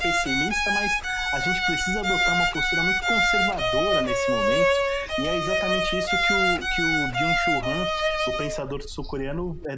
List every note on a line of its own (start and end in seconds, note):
0.00 0.25 F5
0.25 0.50 F#5
0.50 1.01 G#5
1.03 2.02 F#5
2.02 2.53 F5
2.54 3.02 F#5
3.02 3.52 F5
3.58 4.05 D#5
4.05 5.07 C#5
5.08 6.06 D#5
6.06 6.57 F5
6.61 7.12 F#5
7.13 7.62 F5
7.62 8.63 D#5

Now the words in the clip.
pessimista, mas a gente precisa adotar uma postura muito conservadora nesse momento, e é exatamente isso que o, que o Byung-Chul Han, o pensador sul-coreano, é,